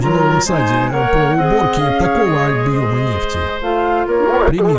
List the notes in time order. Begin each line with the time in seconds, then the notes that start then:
0.00 F#3 F4 A#4 A#5
0.45 G#3 D#4 C5 G#5
0.91 A#3 A#4 C#5 F#5
1.36 C4 G#4 D#5
1.80 C#4 F5
2.02 C#5
2.25 G#3 D#5
2.72 C5
3.61 A3 F4 F5
4.07 A#3 A#4 C#5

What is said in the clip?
же Новом Саде по уборке такого объема нефти? Ну, Примерно.